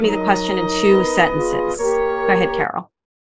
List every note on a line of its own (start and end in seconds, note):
0.00 0.87 F#3
0.00 1.32 D#4
0.00 1.32 A#4
0.00 1.77 D#5
0.87 1.75 B3
1.32 1.76 F4
1.32 1.76 G#4
1.76 2.65 A#3
1.76 2.65 G4
1.76 2.65 A#4
1.76 2.65 C#5